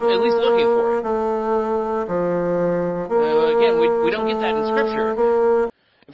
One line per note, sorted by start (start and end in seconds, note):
0.00 1.03 A#3
1.03 2.06 A3
2.07 3.08 F3
3.08 4.12 A#3
4.15 5.15 A3
5.15 5.67 A#3